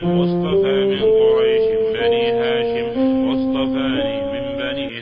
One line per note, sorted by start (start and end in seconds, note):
0.01 0.50 F3
0.50 0.99 G3
1.00 1.98 A3
1.99 2.95 A#3
2.95 3.93 C4
3.94 4.89 C#4